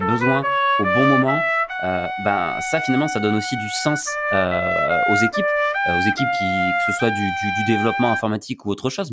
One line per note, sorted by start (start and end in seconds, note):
0.00 0.20 A4
0.20 0.41 B4
0.42 0.83 C#5
0.83 1.25 D5
1.26 1.68 E5
1.69 4.05 F#5
4.05 4.47 D5
4.50 4.89 E5
4.89 5.30 F5
5.32 5.73 D5
5.73 6.15 G5
6.16 6.99 F5
6.99 8.24 G5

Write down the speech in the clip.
besoin au bon moment. Euh, ben ça finalement ça donne aussi du sens euh, aux équipes euh, aux équipes qui que ce soit du, du, du, développement informatique ou autre chose.